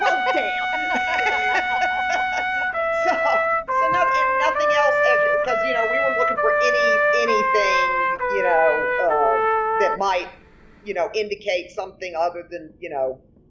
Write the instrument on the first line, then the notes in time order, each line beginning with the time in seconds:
trumpet
0.00 F#5
2.73 E5
3.68 C5
4.55 D5
5.48 E5
6.36 D5
7.27 C5
8.19 B4
9.09 A4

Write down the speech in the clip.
well, damn. so, so no, and nothing else because you know we were looking for any anything you know uh, that might you know indicate something other than you know